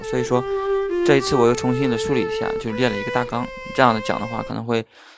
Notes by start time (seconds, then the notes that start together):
0.00 A4
0.32 G4
0.89 F4
1.18 G4
1.46 A4
2.68 B4
3.30 C5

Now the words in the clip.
所以说。这一次我又重新的梳理一下，就列了一个大纲，这样的讲的话可能会，